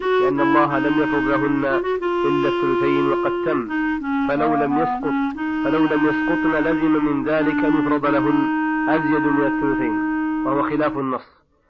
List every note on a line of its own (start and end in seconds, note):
0.00 0.33 F#4
0.34 0.67 E4
0.67 1.67 D#4
1.68 1.82 F4
1.82 1.98 F#4
1.99 3.65 F4
3.66 3.99 D#4
3.99 4.32 C#4
4.34 4.67 A#3
4.67 4.99 B3
4.99 5.32 C#4
5.34 7.34 D#4
7.36 8.00 D4
8.00 10.99 D#4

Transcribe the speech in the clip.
لأن الله لم يفرض لهن إلا الثلثين وقد تم. فلو لم يسقط فلو لم يسقطن لزم من ذلك أن يفرض لهن أزيد من الثلثين وهو خلاف النص.